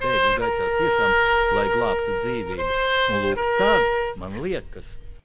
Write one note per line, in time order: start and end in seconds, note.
0.00 0.40 C5
0.40 2.57 A#4
2.57 3.36 C5
3.36 4.16 A#4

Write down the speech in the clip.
bēgļu gaitās tiešām, lai glābtu dzīvību. Un lūk, tad man liekas,